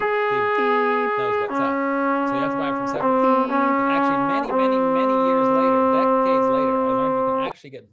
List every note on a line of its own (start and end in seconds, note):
0.00 1.49 G#4
1.49 2.99 C#4
3.01 3.48 C4
3.48 4.48 C#4
4.50 7.50 C4